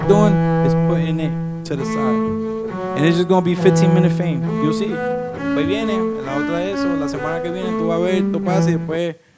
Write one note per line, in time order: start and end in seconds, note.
0.00 1.79 E3
1.80 2.69 A3
2.70 3.59 F#3
3.59 4.47 E3
4.47 4.90 A3
4.90 5.34 B3
5.37 5.80 C#4
5.80 6.25 A3
6.27 6.70 D4
6.70 7.15 C#4
7.16 7.61 B3
7.61 8.06 A3
8.06 8.46 G3
8.46 8.91 E3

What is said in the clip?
doing is putting it to the side. And it's just going to be 15 minute fame. You'll see. Pues viene, la otra de eso, la semana que viene tú vas a ver, esto pasa y después,